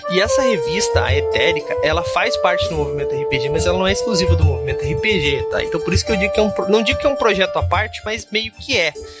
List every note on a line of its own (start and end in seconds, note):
0.02 0.27 D5
0.27 0.53 C5
0.53 1.08 A#4
1.10 1.63 A4
1.63 1.91 B4
1.94 2.18 C5
2.18 2.73 D5
2.76 3.86 A4
3.86 4.41 B4
4.41 6.03 A4
6.03 7.68 D5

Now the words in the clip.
E essa revista, a Etérica, ela faz parte do movimento RPG, mas ela não é exclusiva do movimento RPG, tá? Então por isso que eu digo que é um. Não digo que é um projeto à parte, mas meio que é.